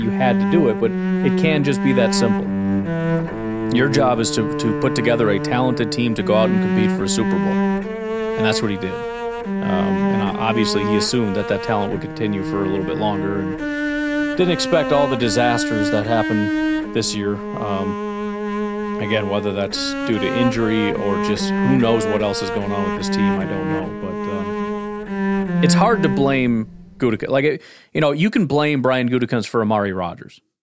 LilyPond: \new Staff \with { instrumentName = "cello" } { \time 4/4 \tempo 4 = 73 g4 fis4 g4 g,8 e8 | a,4 d2~ d8 fis8~ | fis8 g4 a4 ais4 g8~ | g8 gis4 ais4 dis4.~ |
dis8 d'4 c'4 d'4 dis'8~ | dis'8 gis2.~ gis8 | cis'8 c'8 ais8 gis8 g8 a8 ais8 gis8 | g8 dis8 gis4. g8 f8 g8 | }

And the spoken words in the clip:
you had to do it but it can just be that simple your job is to to put together a talented team to go out and compete for a super bowl and that's what he did Um, and obviously, he assumed that that talent would continue for a little bit longer and didn't expect all the disasters that happened this year. Um, again, whether that's due to injury or just who knows what else is going on with this team, I don't know. But um, it's hard to blame Gutekunst. Like, you know, you can blame Brian Gutekunst for Amari Rodgers,